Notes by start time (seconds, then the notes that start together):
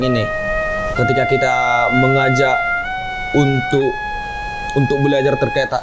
0.00 D#5
0.95 F5
2.84 F#5
3.80 G#5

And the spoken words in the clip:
ini ketika kita mengajak untuk untuk belajar terkait